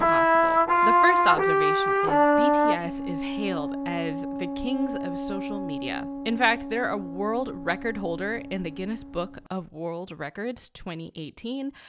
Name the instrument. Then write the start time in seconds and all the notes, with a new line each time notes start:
trombone
0.00 E4
0.68 F4
1.39 G4
2.09 D4
2.77 C#4